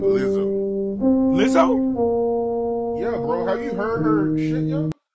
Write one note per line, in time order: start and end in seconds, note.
0.00 0.98 G3
1.00 1.95 C4
1.95 3.92 A#3
3.95 4.92 D#3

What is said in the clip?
Lizzo. Lizzo? Yeah, bro. Have you heard her shit, yo?